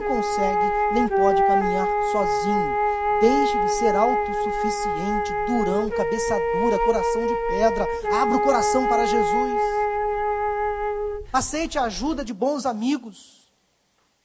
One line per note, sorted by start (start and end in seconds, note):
0.00 1.07 G#4
1.10 1.60 G4
1.60 5.89 G#4
5.90 8.03 A#4
8.03 11.24 G#4